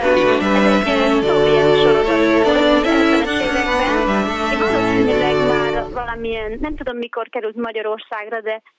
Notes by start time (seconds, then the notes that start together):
0.00 B3 D4 F#4 B4
0.23 A3
0.40 G3 B4 E5
0.83 A3 C#4 A4
1.21 D3 F#4 D5
2.01 A3 C#5
2.07 E4
2.44 B3 D4 D5
2.83 C#4 E4 E5
3.24 D4 F#5
3.46 C#4
3.64 B3 B4
3.87 A3
4.07 G3 E5
4.26 A3 A4
4.67 A2 C#4
5.06 D3 F#4 D5